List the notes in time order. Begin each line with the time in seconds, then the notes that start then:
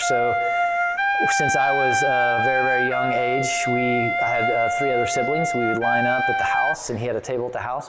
0.00 F5
0.97 G5
2.90 F5
5.81 G5